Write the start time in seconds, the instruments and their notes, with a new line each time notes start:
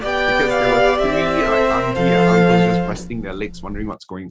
0.00 cello B3, viola G4, violin D5 G5
0.49 violin F5
0.98 cello C4, violin E5
1.44 viola A4, violin C5
1.73 viola A#4
1.95 cello F3, viola A4, violin F5